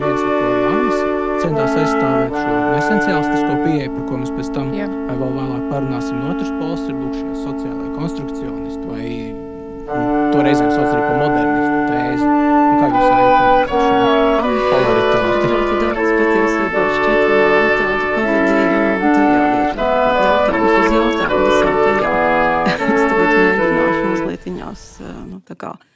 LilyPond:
<<
  \new Staff \with { instrumentName = "flute" } { \time 4/4 \tempo 4 = 79 d''2 e''4 fis''4~ | fis''4 e''2.~ | e''1~ | e''4 fis''2. |
a''4 g''4 fis''8 e''8 d''4~ | d''4 cis''4 d''2 | e''4 fis''4 e''8 d''8 cis''4 | d''2 cis''4 b'4 | }
  \new Staff \with { instrumentName = "oboe" } { \time 4/4 a'1~ | a'1~ | a'1~ | a'1~ |
a'4 b'4 cis''4 b'4~ | b'4 a'2.~ | a'2 b'4 a'8 cis''8 | b'8 a'8 gis'4 a'2 | }
  \new Staff \with { instrumentName = "clarinet" } { \time 4/4 fis'2 cis'4 d'4~ | d'4 cis'2.~ | cis'1~ | cis'4 d'2.~ |
d'2 cis'4 fis'4 | f'4 e'4 fis'2 | e'4 d'4 b4 e'4 | fis'4 b4 cis'8 d'8 e'4 | }
  \new Staff \with { instrumentName = "bassoon" } { \time 4/4 d'2 a4 d4~ | d4 a2.~ | a1~ | a4 d2. |
d'4 b4 ais4 b8 a8 | gis4 a4 d2 | cis'4 d'4 gis4 a4 | d4 e4 a4 e4 | }
>>